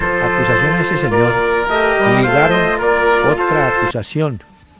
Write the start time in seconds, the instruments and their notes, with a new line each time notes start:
0.00 bassoon F3, cello F4, oboe A4, trumpet C5
1.09 bassoon A#3, oboe A#4, trumpet D5
1.68 bassoon A3, cello G4, trumpet D#5
1.98 bassoon G3
2.22 bassoon A3, cello F4, oboe C5, trumpet F5
2.50 trumpet D#5
2.78 bassoon A#3, oboe A#4, trumpet D5
3.36 bassoon F4, oboe A4, trumpet C5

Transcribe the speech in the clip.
acusación a ese señor, ligaron otra acusación